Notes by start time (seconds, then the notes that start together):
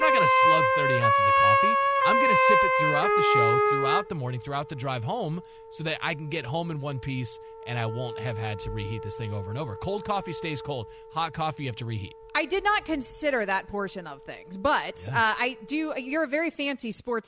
0.00 C5
1.00 C#5
2.01 C5
3.02 G#4
4.03 A4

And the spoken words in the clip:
not going to slug 30 ounces of coffee. I'm going to sip it throughout the show, throughout the morning, throughout the drive home so that I can get home in one piece and I won't have had to reheat this thing over and over. Cold coffee stays cold. Hot coffee you have to reheat. I did not consider that portion of things, but uh, I do. You're a very fancy Sports